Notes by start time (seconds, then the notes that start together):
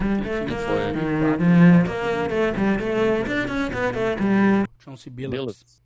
0.00 G3
0.24 A3
0.49 A#3
0.94 D#3
1.39 F3
1.86 A#3
2.29 A3
2.56 G3
2.79 A3
3.26 D4
3.48 C#4
3.73 B3
3.94 A3
4.19 G3